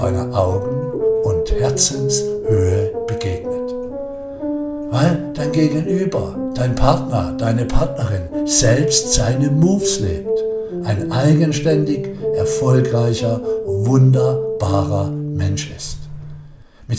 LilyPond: \new Staff \with { instrumentName = "tuba" } { \time 4/4 \tempo 4 = 123 b,4 b4 a4 gis8 fis8 | gis4 a4 ais4 b4 | cis'4 d'2 b4 | g4 c'2. |
cis'4 d'4 a8 b8 c'4 | g4 a4 f8 e8 d4 | g4 a2 b8 a8 | g4 a4 d2 | }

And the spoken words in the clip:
einer Augen- und Herzenshöhe begegnet. Weil dein Gegenüber, dein Partner, deine Partnerin selbst seine Moves lebt. Ein eigenständig, erfolgreicher, wunderbarer Mensch ist. Mit